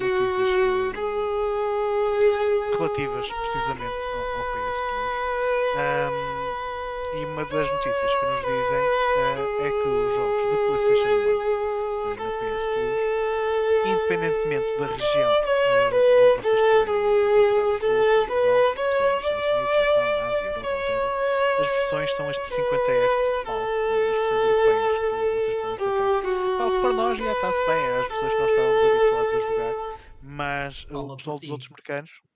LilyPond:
\new Staff \with { instrumentName = "violin" } { \time 4/4 \tempo 4 = 64 fis'4 gis'2~ gis'8 ais'8 | b'1 | cis''4 b'4 gis'2~ | gis'4 a'2. |
d''8 cis''8 b'8 a'8 gis'4 a'8 b'8 | cis''8 d''4. cis''2 | b'4 a'2~ a'8 g'8 | fis'4 b'4 a'2 | }